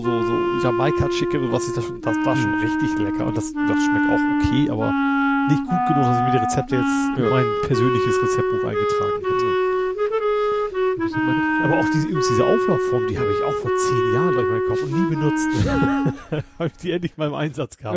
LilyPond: \new Staff \with { instrumentName = "clarinet" } { \time 4/4 \tempo 4 = 119 f'1 | dis'2. d'4~ | d'4. cis'4.~ cis'16 b8.~ | b4~ b16 cis'4 gis'4 fis'8.~ |
fis'4~ fis'16 gis'4 fis'4. gis'16 | a'16 gis'4 fis'8 e'16 dis'2 | fis'2 gis'4 fis'4~ | fis'4. e'8 dis'4 cis'4 | }